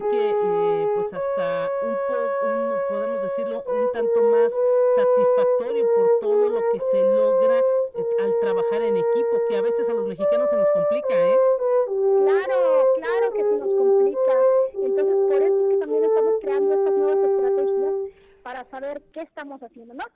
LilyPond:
\new Staff \with { instrumentName = "horn" } { \time 4/4 \tempo 4 = 106 gis'2 cis''2~ | cis''2~ cis''8 b'8 ais'4 | b'2 ais'4 gis'8 ais'8 | c''2 ais'2~ |
ais'2 d''4. c''8~ | c''8 b'8 g'4 c''4 ais'8 gis'8 | g'4 c''4 g'2 | a'4 g'2. | }